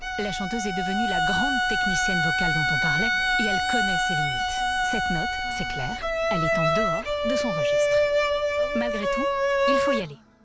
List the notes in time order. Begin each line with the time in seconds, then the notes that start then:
0.00 F#5
6.02 E5
7.05 D5
9.02 C#5